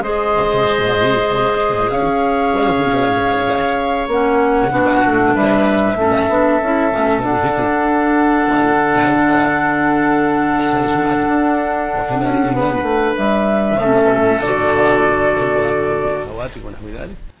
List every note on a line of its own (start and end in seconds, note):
0.00 1.88 G#3
0.00 4.09 G#4
0.00 1.90 C5
0.00 1.89 D#5
1.89 4.07 C#4
1.89 4.72 C#5
1.89 4.08 F5
4.07 4.69 A#3
4.07 4.70 C#4
4.07 5.35 F#5
4.70 5.02 B3
4.70 5.95 D4
4.70 5.34 F#4
5.05 5.35 A3
5.34 5.95 G3
5.34 5.97 B4
5.34 7.21 E5
5.95 6.26 A3
5.95 6.29 C#4
5.95 12.55 A4
6.28 6.59 B3
6.28 6.60 D4
6.61 6.92 C#4
6.61 6.90 E4
6.90 7.22 A3
6.90 7.21 C#4
7.21 8.46 D4
7.21 13.78 D4
7.21 13.15 F#5
8.46 11.27 D3
11.27 12.21 D4
12.22 12.52 C#4
12.52 12.82 B3
12.52 13.80 B4
12.82 13.13 A3
13.17 13.78 G3
13.17 14.41 E5
13.78 14.39 A3
13.78 14.42 C#4
13.78 16.30 A4
14.39 16.27 D3
14.39 16.30 F#4
14.39 16.28 D5